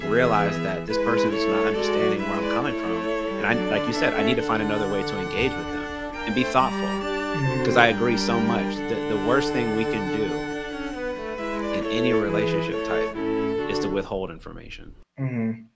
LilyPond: <<
  \new Staff \with { instrumentName = "violin" } { \time 4/4 \tempo 4 = 137 e''2 b'4 cis''4 | d''4 e''8 d''8 cis''2 | d''4 e''4 fis''2~ | fis''2 g''4 ais''4 |
a''4. g''2~ g''8 | fis''1~ | fis''2 e''8 d''8 cis''4 | b'4 cis''4 a'2 | }
  \new Staff \with { instrumentName = "violin" } { \time 4/4 gis'2 b'4 a'4~ | a'4 b'4 a'2~ | a'1~ | a'2 ais'8 c''8 d''4~ |
d''4 c''4 ais'2 | a'1~ | a'4 b'2 a'4 | gis'4 a'4 e'4 fis'4 | }
  \new Staff \with { instrumentName = "viola" } { \time 4/4 b2 e'2 | fis'4 e'2. | d'4. cis'8 d'2~ | d'2. g'4~ |
g'4 fis'4 d'2~ | d'1~ | d'2 e'2~ | e'2 cis'4 d'4 | }
  \new Staff \with { instrumentName = "cello" } { \time 4/4 e2 gis4 a4 | gis8 fis8 gis4 a4. g8 | fis8 d8 a4 d2~ | d4 d'4 ais8 a8 g4 |
d'4 d4 g2 | d1 | d'8 cis'8 b8 a8 gis4 a4 | e4 a4 a,4 d4 | }
>>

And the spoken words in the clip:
Realize that this person is not understanding where I'm coming from, and I like you said, I need to find another way to engage with them and be thoughtful because mm-hmm. I agree so much. The the worst thing we can do in any relationship type is to withhold information. Mm-hmm.